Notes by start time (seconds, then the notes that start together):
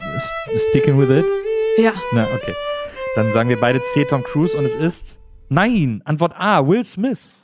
0.00 E5
0.47 A4
0.97 G4
1.43 A4
1.95 B4
2.18 C5
2.40 D5
2.94 C5
3.41 B4
4.41 A4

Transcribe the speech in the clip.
st- sticking with it? Ja. Na, okay. Dann sagen wir beide C, Tom Cruise und es ist Nein, Antwort A, Will Smith.